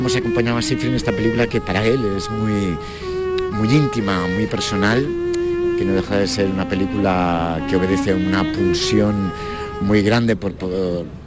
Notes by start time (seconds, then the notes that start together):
0.00 F#4
0.22 F4
0.52 D#4
1.02 A#4
1.50 G#4
3.01 F#4
3.51 G#4
4.00 A#4
4.54 G#4
4.91 F#4
5.04 F4
6.04 C4
7.56 C#4
8.06 D#4
8.56 F4
8.78 F#4
9.07 G#4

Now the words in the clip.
hemos acompañado a Sifri en esta película que para él es muy, muy íntima, muy personal, que no deja de ser una película que obedece a una pulsión muy grande por, por